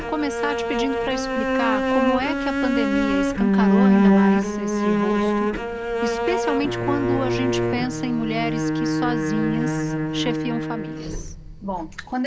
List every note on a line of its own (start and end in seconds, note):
0.00 1.11 A#3
1.11 2.22 C4
2.23 3.34 C#4
3.36 4.42 G3
4.42 5.53 G#3
5.56 6.64 A#3
6.64 7.75 A#2
7.79 11.13 D#3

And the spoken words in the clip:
começar te pedindo para explicar como é que a pandemia escancarou ainda mais esse rosto, especialmente quando a gente pensa em mulheres que sozinhas chefiam famílias. Bom, quando